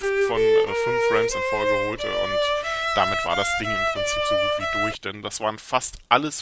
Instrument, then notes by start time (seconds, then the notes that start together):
violin
0.01 G4
0.34 A4
0.66 A#4
1.29 C5
1.98 D5
2.63 E5
3.29 F5
3.63 E5
3.95 D5
4.59 E5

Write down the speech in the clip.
von äh, fünf Frames in Folge holte. Und damit war das Ding im Prinzip so gut wie durch, denn das waren fast alles